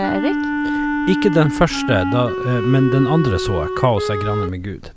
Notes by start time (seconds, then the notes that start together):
0.00 D4
1.68 C#4
2.24 F#4
3.94 G#4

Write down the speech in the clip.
Eirik? Erik? Ikke den første, da, eh, men den andre så jeg. 'Kaos er granne med Gud'.